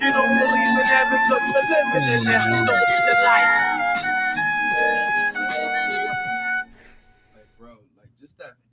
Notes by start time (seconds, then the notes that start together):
0.00 G#5
0.44 A5
1.31 G#5
2.25 F#5
2.69 F5
3.58 F#5
3.79 F5
4.02 F#5
4.35 G#5
5.34 F#5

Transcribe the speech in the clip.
You don't believe in heaven because we're living in hell. So it's your life. Like, bro, like just that